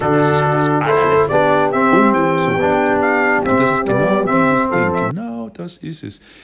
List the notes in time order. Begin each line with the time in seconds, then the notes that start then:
0.00 D3 D4 F#4 A4
0.84 A3 E4 A4 C5
1.28 B3 D4 G4 D5
1.71 C4 E5
2.13 E3 G5
2.55 B3 D4
3.01 F5
3.43 C4 E5
3.84 G3 B3 D5
4.26 C4 E5
4.69 F3 A4 F5
4.93 E5